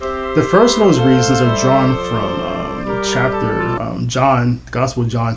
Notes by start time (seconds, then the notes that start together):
0.00 C4 G4 C5 E5
0.50 B3
0.94 A3 A4 F5
1.43 G3 E5
1.89 F3 D5
2.83 G3 G4 A#4
3.32 A4
3.56 F4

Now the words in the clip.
The first of those reasons are drawn from um, chapter um, John, Gospel of John,